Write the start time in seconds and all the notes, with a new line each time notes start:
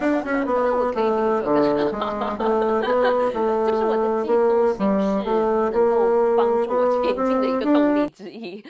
0.00 D4
0.24 C#4
0.45 B3
0.94 A3
1.44 D3
1.91 G#3
2.38 A3
2.84 B3
3.33 A3
4.26 A#3
4.79 G3
5.24 A3
5.72 A#3
6.67 B3
7.15 C4
7.63 D4